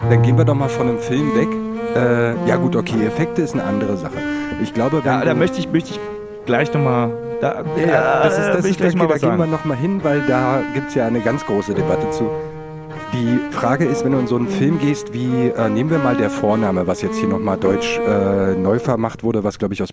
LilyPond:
\new Staff \with { instrumentName = "double bass" } { \time 4/4 \tempo 4 = 102 ais,4 ais4 a4 ais4 | f4 ais4 c'4 d'4 | dis'4 c'4 gis4 ais4~ | ais4 dis2. |
dis'4 d'2 dis'4 | dis2 dis'8 d'8 c'8 ais8 | gis8 g8 gis4 ais8 c'8 cis'4 | gis4 a4 ais2 | }